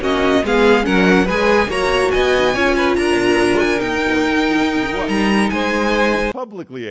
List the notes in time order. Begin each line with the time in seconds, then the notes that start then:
0.00 A#3 C#4 F#4 D#5
0.44 G#3 B3 G#4 F5
0.83 F#3 C#4 A#4 F#5
1.25 G#3 G#4 B4 G#5
1.67 A#3 F#4 C#5 A#5
2.10 B3 D#5 G#5
2.54 C#4 F4 C#5
2.75 B4
2.95 D4 A#4 A#5
3.59 G#5
3.78 D#4 G5
5.08 G3 A#5
5.49 G#3 C5 G#5